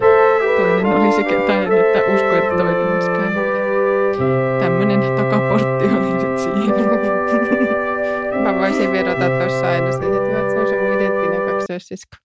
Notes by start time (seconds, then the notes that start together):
0.00 A3 A4 C5 E5
0.40 G4 B4
0.80 D4 F4 A4 F5
1.24 G4 B4
1.65 A3 A4 C5 E5
2.06 G3
2.50 F3 D5
3.33 G3 G4 B4
4.17 C3 C5 E5
5.85 C4
6.65 B3 D5
8.31 C4 E5
8.76 C5
8.96 B4
9.16 C3 C5
10.00 G3 B4 D5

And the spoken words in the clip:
toinen olisi, tai että usko, että toinen olisi käynyt. Niin tämmöinen takaportti oli sitten siihen. Mä voisin vedota tuossa aina siihen, että joo, että se on se mun identtinen kaksoissisko.